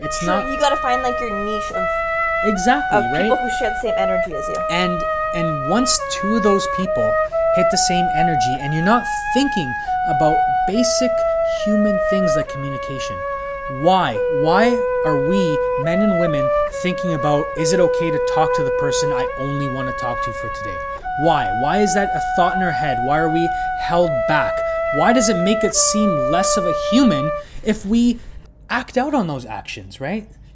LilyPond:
\new Staff \with { instrumentName = "flute" } { \time 4/4 \tempo 4 = 70 dis''2 e''4 fis''4~ | fis''8 e''8 dis''2 cis''4 | dis''8 e''8 fis''4 gis''4. fis''8~ | fis''8 e''4 dis''4 cis''4.~ |
cis''8 b'2 e''8 d''8 cis''8~ | cis''8 b'2 cis''4.~ | cis''8 fis''2.~ fis''8 | e''2 d''2 | }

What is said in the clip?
It's True, not you got to find like your niche of exactly of right. people who share the same energy as you. and and once two of those people hit the same energy and you're not thinking about basic human things like communication. Why? Why are we men and women thinking about is it okay to talk to the person i only want to talk to for today? Why? Why is that a thought in our head? Why are we held back? Why does it make it seem less of a human if we act out on those actions right?